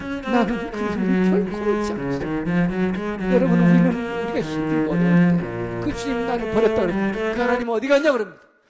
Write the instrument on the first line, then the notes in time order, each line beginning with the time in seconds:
cello
0.00 C#4
0.23 C4
0.49 A#3
0.72 G#3
0.96 F#3
1.50 G#3
1.96 C#3
2.23 D#3
2.45 F3
2.69 F#3
2.95 G#3
3.19 F#3
3.43 F3
3.91 A#3
4.41 D#3
4.90 F3
5.41 A#2
5.92 A#3
6.39 A3
6.90 G3
7.14 A3
7.36 B3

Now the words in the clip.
나는 그들을 결코 놓지 않으시다. 여러분, 우리는 우리가 힘들고 어려울 때 그 주님 나를 버렸다 그럽니다. 그 하나님 어디 갔냐 그럽니다.